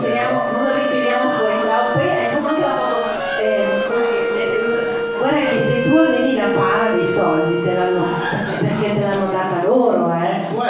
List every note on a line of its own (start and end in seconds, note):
0.00 2.44 D5
2.44 3.17 D#5
3.17 3.42 C#5
3.42 3.89 C5
3.89 5.37 A#4
5.39 6.38 C5
6.40 8.37 A#4